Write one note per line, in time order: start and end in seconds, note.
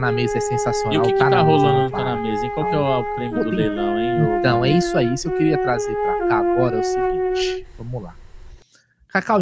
0.00 0.93 G#4
0.93 1.88 G4
1.91 3.31 G#4
3.31 3.76 D#4
3.76 5.19 F4
5.24 5.71 F#4
5.72 6.19 G#4
6.19 6.66 F4
6.66 7.61 F#4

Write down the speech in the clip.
na mesa é E sensacional. o que, que tá tá, na mesa rolando no Tá na mesa, hein? Qual que é o prêmio Pô, do tem- leilão, hein? Então, é isso aí. Isso eu queria trazer para cá agora é o seguinte. Vamos lá. Cacau,